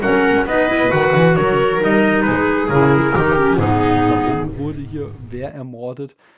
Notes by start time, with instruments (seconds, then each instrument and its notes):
0.00 double bass F#3, clarinet C#4, viola A#4, trumpet F#5
0.46 double bass B3, clarinet D#4, viola B4, trumpet D#5
0.68 clarinet E4
0.88 double bass D#3, clarinet F#4, trumpet F#5
1.15 double bass E3
1.35 double bass F#3, viola A#4, trumpet C#5
1.80 double bass G3, clarinet D#4, trumpet D#5
2.21 double bass G#3, viola G#4, trumpet B4
2.69 double bass C#3, clarinet E4, trumpet A#4
3.14 double bass D#3, clarinet D#4, viola G4
3.38 clarinet C#4
3.56 double bass G#2, clarinet B3, viola D#4, trumpet G#4